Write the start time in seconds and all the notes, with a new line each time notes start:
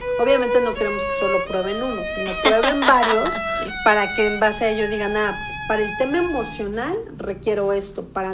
0.00 B4
0.75 C#5
1.46 D#5
2.95 E5
3.67 F#5
4.43 G#5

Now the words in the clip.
Obviamente no queremos que solo prueben uno, sino prueben varios para que en base a ello digan, ah, para el tema emocional requiero esto, para